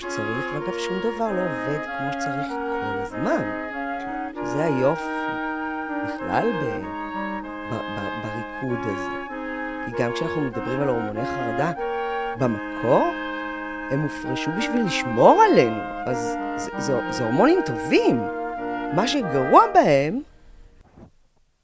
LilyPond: <<
  \new Staff \with { instrumentName = "flute" } { \time 4/4 \tempo 4 = 97 cis''2 dis''4 f''4 | fis''4 dis''4 f''8 fis''8 gis''4 | g''2 gis''8. g''16 ais''4 | gis''1~ |
gis''4 fis''16 gis''16 fis''8 f''4 g''4 | gis''2. g''4~ | g''4 f''2 g''4~ | g''4 f''2 dis''4 | }
  \new Staff \with { instrumentName = "oboe" } { \time 4/4 gis'4 ais'4 gis'2 | ais'4 gis'2 ais'4~ | ais'2 c''4 cis''4 | c''2 cis''4 gis'4 |
cis''4 c''8 ais'8 gis'4 cis''4 | c''2. ais'4 | c''2 ais'2~ | ais'4. f'8 ais'8 gis'8 g'4 | }
  \new Staff \with { instrumentName = "clarinet" } { \time 4/4 f'2 dis'4 cis'4~ | cis'4 dis'4 cis'8 dis'8 f'4 | dis'1~ | dis'2 f'4 dis'4 |
f'4 dis'4 f'4 ais'4 | dis'1~ | dis'2 d'4 dis'4~ | dis'2 d'4 ais4 | }
  \new Staff \with { instrumentName = "bassoon" } { \time 4/4 cis'8 c'8 ais4 c'4 cis'4 | ais4 c'4 cis'4 d'4 | dis'4. d'8 c'8 ais8 gis8 g8 | gis2 cis'4 c'4 |
ais4 c'4 cis'4 ais4 | gis2. dis'8 d'8 | c'8 ais8 gis4 ais8 gis8 g8 f8 | dis4 ais4 ais,4 dis4 | }
>>